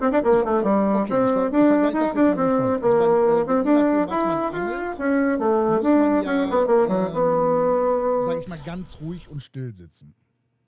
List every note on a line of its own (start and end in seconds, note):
0.00 0.11 C4
0.11 0.22 D4
0.23 0.44 A#3
0.44 0.63 A3
0.63 1.06 G3
1.09 1.51 C4
1.51 1.92 D4
1.92 2.14 D#4
2.15 2.35 D4
2.35 2.79 C4
2.81 3.46 A#3
3.46 3.64 C4
3.64 4.07 D4
4.10 4.52 E4
4.52 4.95 F4
4.98 5.38 C#4
5.38 5.81 A3
5.81 6.24 D4
6.24 6.46 C#4
6.50 6.67 B3
6.67 6.88 A#3
6.88 7.09 F#3
7.13 8.43 B3